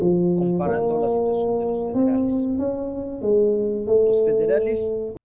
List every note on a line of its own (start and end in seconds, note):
0.00 0.65 F3
0.65 1.94 A#3
1.94 2.58 C4
2.58 3.21 C#4
3.21 3.86 G#3
3.86 5.15 A3